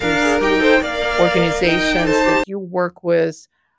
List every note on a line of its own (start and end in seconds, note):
0.00 0.40 D4
0.00 0.20 A#4
0.00 0.61 A#4
0.00 0.39 F5
0.21 0.40 G#4
0.40 0.81 D#4
0.40 0.59 G4
0.40 0.82 G5
0.59 0.79 A4
0.59 0.80 C5
0.79 1.62 A#3
0.79 2.02 A#4
0.79 1.62 D5
0.79 1.64 F5
1.62 2.44 D#4
1.62 1.94 D#5
1.62 2.06 G5
1.97 2.23 A4
1.97 2.05 D5
2.05 2.44 C5
2.05 2.44 A5
2.24 2.44 G4